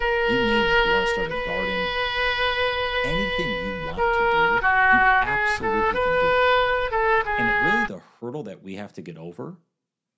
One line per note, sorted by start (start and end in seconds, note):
0.00 1.29 A#4
1.29 3.93 B4
3.97 4.61 A#4
4.61 5.25 F#4
5.25 5.58 G#4
5.62 5.94 A4
5.94 6.91 B4
6.91 7.23 A4
7.25 7.89 G#4